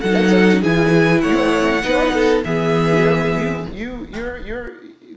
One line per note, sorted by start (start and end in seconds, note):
0.00 0.63 F#3
0.00 0.63 D#4
0.00 0.60 A4
0.00 0.61 F#5
0.60 1.23 E3
0.60 1.82 E4
0.60 1.21 G#4
0.60 1.20 G#5
1.20 1.83 A3
1.20 1.83 C#5
1.20 2.42 F#5
1.82 2.44 B3
1.82 2.43 D#4
1.82 2.14 B4
2.14 2.44 A4
2.44 3.66 E3
2.44 3.67 B3
2.44 3.67 G#4
2.44 3.65 E5